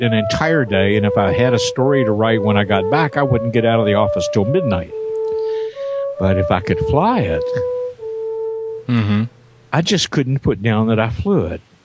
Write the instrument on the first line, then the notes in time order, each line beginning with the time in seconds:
horn
0.00 E5
0.44 D5
0.67 A4
0.89 B4
1.75 C5
2.21 B4
2.66 A4
3.08 C#5
3.53 D5
4.39 C#5
4.88 A4
5.73 C#5
6.14 D5
6.60 A4
7.07 B4
7.98 A4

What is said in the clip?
an entire day. And if I had a story to write when I got back, I wouldn't get out of the office till midnight. But if I could fly it, mm-hmm. I just couldn't put down that I flew it.